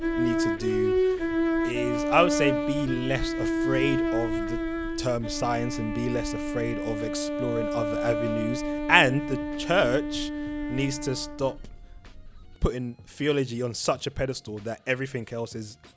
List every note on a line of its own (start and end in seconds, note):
0.00 0.58 E4
0.59 1.17 F#4
1.18 1.74 E4
1.74 2.87 D4
2.87 5.18 E4
5.22 11.56 D4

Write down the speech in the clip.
need to do is, I would say, be less afraid of the term science and be less afraid of exploring other avenues. And the church needs to stop putting theology on such a pedestal that everything else is